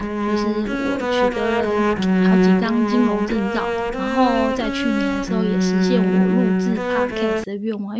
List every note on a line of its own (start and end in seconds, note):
0.00 0.66 G#3
0.67 1.00 C#4
1.00 1.32 B3
1.32 1.64 A#3
1.64 1.97 G#3
1.97 2.63 F#3
2.63 3.28 G#3
3.31 3.93 A#3
3.93 4.59 C4
4.60 5.26 C#4
5.27 6.76 F#3
6.76 7.09 B3
7.10 7.43 A3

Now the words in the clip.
就是我取得了好几张金融证照。然后在去年的时候，也实现我录制 podcast 的愿望。